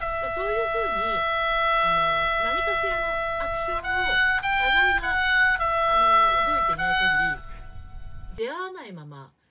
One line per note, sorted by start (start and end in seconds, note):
0.00 3.82 E5
3.83 4.41 F#5
4.42 5.01 G5
5.02 5.59 F#5
5.59 6.76 E5
6.78 7.36 F#5